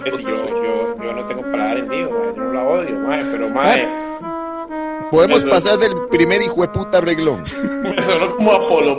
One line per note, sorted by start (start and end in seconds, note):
0.00 0.22 C#4
0.23 0.46 C4
0.48 0.95 A#3
0.97 1.39 G#3
1.39 1.86 C#4
1.86 2.09 C4
2.09 2.32 A#3
2.36 2.82 C4
2.82 3.76 C#4
3.76 4.21 D#4
4.21 4.67 E4
4.68 5.14 D#4
5.14 5.61 C#4
5.61 6.08 B3
6.09 6.55 A#3
6.55 7.49 G#3
7.50 7.95 C#4
7.95 8.42 B3
8.42 8.88 A#3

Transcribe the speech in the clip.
en Porque si contra yo, yo, yo no tengo palabra en digo, mae, yo no la odio, mae, pero mae, Podemos pasar del primer hijo de puta reglón. me sonó como a Polo